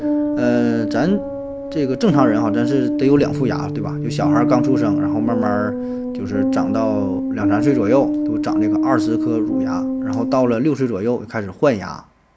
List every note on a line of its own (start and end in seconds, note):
0.00 1.05 D4
1.06 2.10 C#4
2.10 3.15 D4
3.17 4.20 D3
4.20 5.25 D4
5.25 6.30 B3
6.32 7.37 C4
7.40 8.44 D4
8.44 9.48 D#4
9.48 10.54 C4